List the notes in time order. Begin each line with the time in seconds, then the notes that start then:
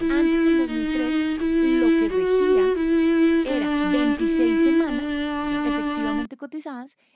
0.00 E4
0.68 D#4
1.40 E4
2.09 F#4
2.75 E4
3.48 D4
4.19 E4
4.87 D4